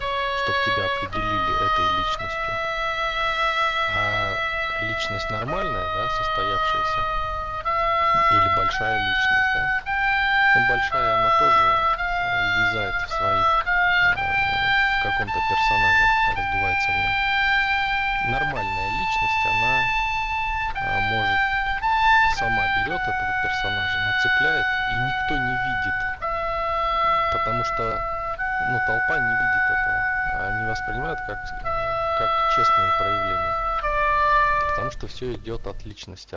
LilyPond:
\new Staff \with { instrumentName = "oboe" } { \time 4/4 \tempo 4 = 55 cis''4 dis''4 e''2~ | e''4 dis''2 e''4 | fis''4 g''4 e''4 f''4 | e''8 f''8 g''4 a''4 g''4~ |
g''4 a''2 g''4 | a''8 g''8 fis''2. | e''2 fis''2~ | fis''4 e''2 d''4 | }